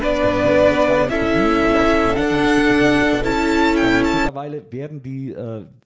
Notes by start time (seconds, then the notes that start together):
0.00 B3 D4 B4 D5
1.08 C#4 E4 A4 E5
2.15 D4 F#5
3.23 C#4 E4 A5
3.76 G5
4.04 A5